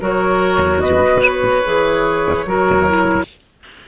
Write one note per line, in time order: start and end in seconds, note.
0.00 0.81 F#3
0.00 1.62 F#4
0.00 0.82 A#4
0.00 0.80 C#5
0.80 1.62 B3
0.80 2.45 B4
0.80 1.20 D#5
1.21 3.24 C#5
1.64 2.45 E3
1.64 2.45 G#4
2.45 3.24 F#3
2.45 2.86 F#4
2.45 3.24 A#4
2.86 3.24 E4